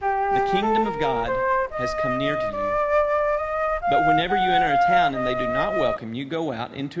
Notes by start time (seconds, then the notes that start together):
0.01 G4
0.62 A4
0.83 A#4
1.26 C5
1.70 D#5
2.52 D5
3.37 D#5
3.81 F5
4.27 F#5
4.68 F5
5.12 D#5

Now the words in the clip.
The kingdom of God has come near to you. But whenever you enter a town and they do not welcome you, go out into